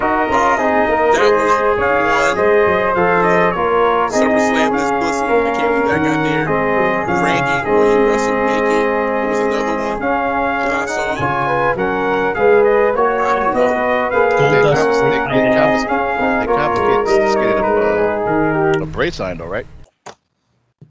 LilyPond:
<<
  \new Staff \with { instrumentName = "trumpet" } { \time 4/4 \tempo 4 = 102 dis''2. f''4 | dis''4 f''8 dis''8 cis''4 dis''4 | f''2 fis''4 dis''4 | f''4 dis''2.~ |
dis''4 f''4. fis''8 gis''4 | fis''4 f''8 dis''8 cis''4 dis''4 | f''4 fis''4 dis''4 f''4 | cis''4 dis''8 cis''8 b'4 ais'4 | }
  \new Staff \with { instrumentName = "flute" } { \time 4/4 ais'4 gis'8 ais'8 c''4 cis''4 | c''2 ais'4 gis'4~ | gis'4 ais'2 gis'4~ | gis'1~ |
gis'2. cis''8 b'8 | ais'4 b'4 cis''4 b'4~ | b'4 ais'4 gis'2 | ais'2~ ais'8 gis'4 g'8 | }
  \new Staff \with { instrumentName = "trombone" } { \time 4/4 fis'8 f'8 dis'4 gis'2~ | gis'4 a'4 f'4 dis'4 | cis'2. c'4 | cis'4 c'2.~ |
c'4 cis'4. dis'8 f'4 | cis'4 gis'4 fis'2 | gis'4 cis'4 dis'4 cis'8 dis'8 | f'4 dis'2. | }
  \new Staff \with { instrumentName = "tuba" } { \time 4/4 dis'8 cis'8 c'8 ais8 gis4 cis'4 | gis8 fis8 f4 ais4 c'4 | cis'4 ais4 dis4 gis8 fis8 | f8 cis8 gis2.~ |
gis4 cis'2 cis4 | fis4 gis4 ais4 b4 | ais8 gis8 ais4 c'4 cis'8 c'8 | ais8 gis8 g4 gis4 dis4 | }
>>